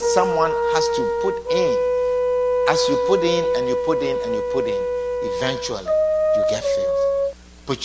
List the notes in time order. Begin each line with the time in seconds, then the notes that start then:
0.00 A#4
1.45 B4
5.85 D#5
6.61 C#5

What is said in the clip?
someone has to put in. As you put in and you put in and you put in, eventually you get filled. Put